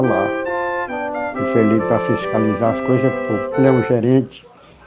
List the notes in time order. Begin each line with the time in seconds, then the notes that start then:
0.00 E4 G4 C5 G5
0.45 F4 A5
0.87 B3 D4 D5 G5
1.13 F5
1.33 C4 G4 C5 E5
1.77 F3 A4 D5
2.20 G3 G4 B4
2.63 C4 C5 E5
3.08 B3
3.51 A3 A4 F#5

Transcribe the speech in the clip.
lá. Ele foi eleito para fiscalizar as coisas públicas. Ele é um gerente,